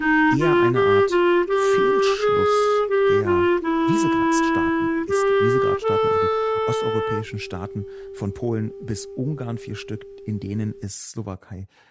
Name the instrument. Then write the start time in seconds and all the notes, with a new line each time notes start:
clarinet
0.00 D#4
0.38 F4
0.73 G4
1.09 F4
1.47 G4
2.18 G#4
2.88 G4
3.24 F4
3.61 E4
5.07 G4
5.81 A4
7.23 G4